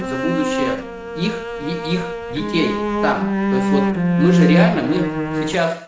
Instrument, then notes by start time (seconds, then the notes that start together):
cello
0.00 C4
0.78 A#3
2.37 G#3
3.15 G3
3.95 F3
4.73 D#3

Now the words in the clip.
за будущее их и их детей там. То есть вот мы же реально, мы сейчас,